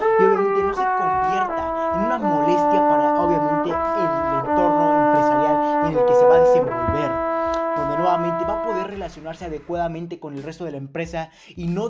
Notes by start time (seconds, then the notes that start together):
0.00 A4
0.36 G4
0.76 F#4
1.48 E4
2.20 D4
3.70 E4
4.44 D4
5.92 B3
6.67 E4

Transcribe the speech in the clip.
Y obviamente no se convierta en una molestia para obviamente el entorno empresarial en el que se va a desenvolver donde nuevamente va a poder relacionarse adecuadamente con el resto de la empresa y no